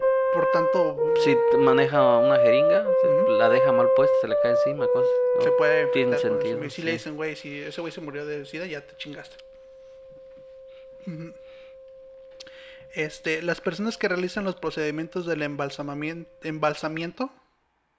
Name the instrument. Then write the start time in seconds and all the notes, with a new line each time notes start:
horn
0.00 C5
0.97 A#4
1.92 D5
2.84 C5
4.28 D5
4.77 B4
6.68 C5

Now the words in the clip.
Por tanto, Si t- maneja una jeringa, la deja mal puesta, se le cae encima, cosas. se puede Tiene eso. sentido. Y si sí. le dicen, güey, si ese güey se murió de sida, ya te chingaste. Este, las personas que realizan los procedimientos del embalsamamiento, embalsamiento.